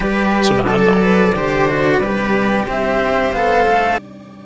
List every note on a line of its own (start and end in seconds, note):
0.00 0.65 G3
0.00 0.63 G4
0.00 0.66 B4
0.00 2.68 D5
0.67 1.34 F#3
0.67 1.00 A4
0.67 1.34 A4
1.00 1.34 B4
1.35 2.00 D3
1.35 1.68 G4
1.35 1.98 C5
1.68 2.02 F#4
1.98 2.66 G3
1.98 3.36 G4
1.98 2.65 B4
2.66 3.32 C4
2.66 3.98 C5
2.66 3.32 E5
3.32 3.65 B3
3.32 3.98 A4
3.32 3.98 F5
3.67 3.98 A3